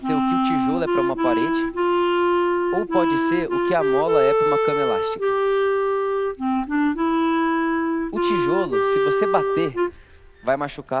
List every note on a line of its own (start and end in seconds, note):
0.00 0.83 C4
0.83 1.13 F4
1.14 1.72 E4
1.73 2.87 F4
2.87 3.45 E4
3.47 3.76 F4
3.77 4.04 G4
4.04 5.18 A4
5.18 6.35 G4
6.36 6.65 C4
6.66 6.94 D4
6.94 8.11 E4
8.13 8.69 F4
8.69 9.71 G4
9.74 9.88 F4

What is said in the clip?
ser o que o tijolo é para uma parede, ou pode ser o que a mola é para uma cama elástica. O tijolo, se você bater, vai machucar